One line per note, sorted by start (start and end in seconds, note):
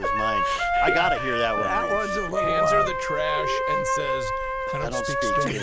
0.02 0.58 C#5
0.58 1.15 F5
1.15 2.30 D5
2.33 2.86 D#5
2.86 4.88 C5
4.92 5.47 C#5